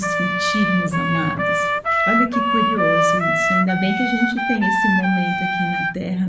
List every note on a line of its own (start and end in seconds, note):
0.01 0.91 D5
0.91 1.37 C#5
1.37 1.83 D5
1.84 2.30 E5
2.32 2.77 C#5
2.77 3.20 D5
3.20 3.65 E5
3.67 4.36 F#5
4.36 4.59 G5
4.61 5.02 A5
5.02 5.94 G5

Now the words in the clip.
sentirmos amados. Olha que curioso isso. Ainda bem que a gente tem esse momento aqui na Terra,